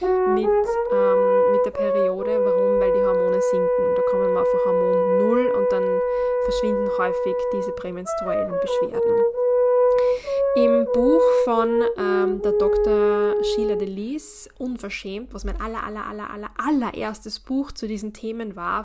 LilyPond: \new Staff \with { instrumentName = "horn" } { \time 4/4 \tempo 4 = 138 fis'4 gis'8 ais'8 b'2 | cis''4 b'2.~ | b'1~ | b'1~ |
b'2~ b'8 e''8 dis''8 cis''8 | b'8 ais'4 b'2 cis''8~ | cis''4 b'4. ais'4 fis'8~ | fis'8 gis'2.~ gis'8 | }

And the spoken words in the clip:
mit, ähm, mit der Periode. Warum? Weil die Hormone sinken. Da kommen wir auf Hormon Null und dann verschwinden häufig diese prämenstruellen Beschwerden. Im Buch von ähm, der Dr. Sheila Delis, Unverschämt, was mein aller, aller, aller, aller, allererstes Buch zu diesen Themen war